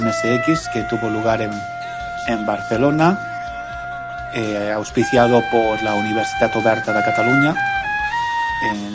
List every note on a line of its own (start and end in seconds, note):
0.00 0.62 E5
0.62 5.00 F5
5.00 6.87 G5
6.88 7.50 F5
7.53 7.83 G5
7.83 8.11 G#5
8.11 8.73 A#5